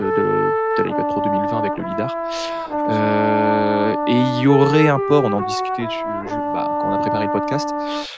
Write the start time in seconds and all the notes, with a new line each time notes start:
0.00 A4
0.88 D4
1.79 E4
2.68 D4
4.47 A4
4.93 G4
5.38 F#4
5.80 E4
6.27 D4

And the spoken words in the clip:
de le de l'iPad Pro 2020 avec le lidar. Heu et il y aurait un port, on en discutait je je bah, quand on a préparé le podcast,